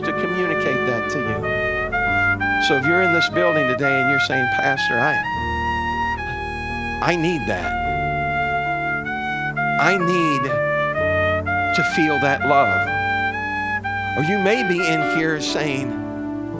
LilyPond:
\new Staff \with { instrumentName = "trumpet" } { \time 4/4 \tempo 4 = 126 d''2. dis''4 | f''4 g''4 f''4 dis''4 | f''4 g''4 gis''4 ais''4~ | ais''4 gis''2. |
f''2. fis''4 | f''4 cis''4 d''4 dis''4 | f''4 g''4 f''4 g''4 | gis''4 g''2 f''4 | }